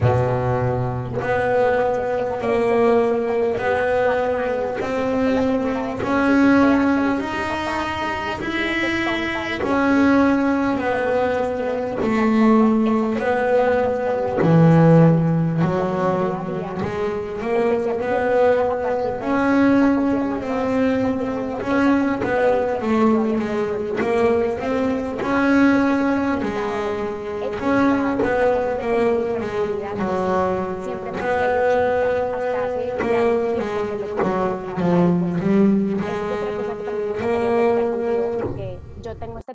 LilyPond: \new Staff \with { instrumentName = "double bass" } { \time 4/4 \tempo 4 = 50 b,4 b4 ais4 b4 | c'4 cis'4 dis'4 e'4 | cis'4 b4 a4 b4 | e4 fis4 gis8 ais8 b4 |
cis'4 c'4 cis'8 b8 a8 gis8 | ais8 c'8 cis'4 gis4 cis'8 b8 | ais8 gis8 fis4 b4. ais8 | gis8 fis8 f8 g8 gis4 ais4 | }